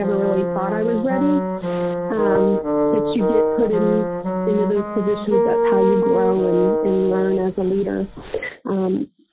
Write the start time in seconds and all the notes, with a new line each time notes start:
0.00 F3
1.09 F#3
1.61 F3
2.15 D#3
2.62 D3
3.18 D#3
3.71 F3
4.23 F#3
4.73 G#3
5.30 A#3
6.35 D#3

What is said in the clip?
ever really thought I was ready. Um, but you get put in into those positions. That's how you grow and and learn as a leader, um,